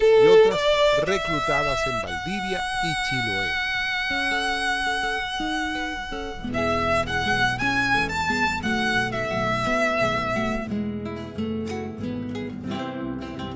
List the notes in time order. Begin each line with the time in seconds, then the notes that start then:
0.00 A4
0.51 D5
1.06 E5
2.06 F#5
6.53 E5
7.06 F#5
7.58 G#5
8.08 A5
8.62 F#5
9.11 E5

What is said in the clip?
y otras reclutadas en Valdivia y Chiloé.